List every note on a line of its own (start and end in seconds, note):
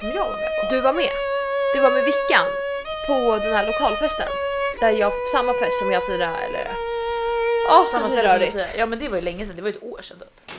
0.00 0.94 D#5
0.94 2.84 C#5
2.84 4.27 D#5
4.27 4.74 C#5
4.77 6.65 B4
6.65 8.55 A#4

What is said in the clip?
som jag var med på. du var med. Du var med Vickan på den här lokalfesten där jag samma fest som jag firade eller Ja, oh, Samma ställe rörigt. Ja men det var ju länge sedan, det var ju ett år sedan typ.